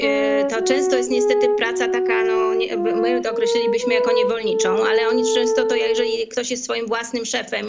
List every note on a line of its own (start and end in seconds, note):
0.00 0.54 C#4
0.55 1.07 F#4
1.07 1.61 G#4
1.62 2.70 F#4
2.70 3.24 F4
3.26 3.79 A#4
3.79 4.33 B4
4.33 6.22 A4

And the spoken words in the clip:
E, To często jest niestety praca taka, no, my to określilibyśmy jako niewolniczą, ale oni często to, jeżeli ktoś jest swoim własnym szefem